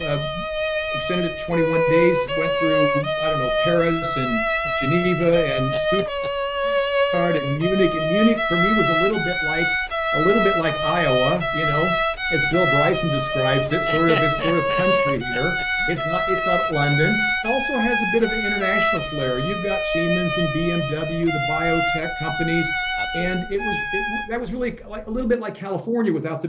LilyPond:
\new Staff \with { instrumentName = "violin" } { \time 4/4 \tempo 4 = 79 dis''2 b'4 cis''4 | dis''4 e''2 dis''4 | cis''2 dis''4 e''4 | fis''4 e''4 dis''4 e''4 |
fis''8 e''8 dis''4 e''4 cis''4 | fis''4 e''4 fis''4 gis''4 | fis''8 e''8 dis''2. | f''4 fis''2 gis''4 | }